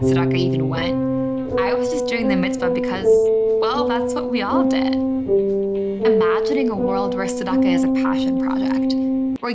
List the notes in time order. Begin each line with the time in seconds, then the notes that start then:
0.00 C3
0.75 C4
1.51 B3
2.22 C4
2.59 B3
3.02 A3
3.73 B3
4.50 C4
5.26 G3
5.99 A3
6.77 B3
7.50 C4